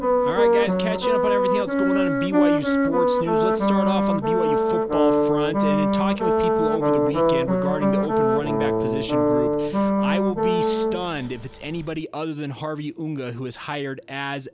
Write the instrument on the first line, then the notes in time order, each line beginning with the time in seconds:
bassoon
0.00 B3
0.34 A#3
0.66 F#3
1.00 B3
1.65 C#4
2.30 D4
2.61 C#4
2.91 B3
3.25 A3
3.58 G3
4.21 A3
4.88 D3
5.52 G3
6.18 A3
6.79 D3
7.13 E3
7.46 F#3
7.79 G3
8.07 A3
8.43 A2
9.07 D3
9.71 G3
10.35 A3